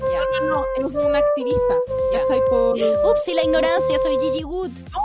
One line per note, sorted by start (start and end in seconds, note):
0.00 0.90 C5
0.94 1.40 D5
1.40 1.86 B4
1.87 2.78 C5
2.78 3.25 D5
3.26 4.42 C5